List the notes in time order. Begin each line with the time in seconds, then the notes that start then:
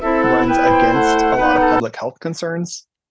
0.00 C4 E4 A4 E5
0.22 F#5
0.46 B3 B4 G5
0.69 C5
0.92 A3 F#5
1.36 B3 D#4 B4
1.60 A4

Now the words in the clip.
runs against a lot of public health concerns.